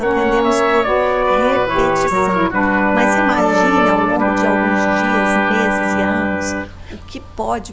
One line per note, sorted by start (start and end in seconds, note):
0.00 0.83 A#3
0.00 0.84 C#4
0.00 1.25 C#5
0.00 0.43 F#5
0.43 0.83 E5
0.83 1.65 B3
0.83 1.67 F#4
0.83 1.66 D5
1.25 2.09 B4
1.65 2.07 E3
1.65 2.10 G4
1.65 2.51 C#5
2.09 2.51 F#3
2.09 2.31 F#4
2.09 2.50 A#4
2.32 2.52 E4
2.50 3.35 G3
2.50 6.68 D4
2.50 2.91 F#4
2.50 3.34 B4
2.95 3.36 G4
3.34 4.15 F#3
3.34 4.19 A4
3.34 4.17 D5
4.15 6.65 G3
4.15 6.69 G4
4.15 6.70 B4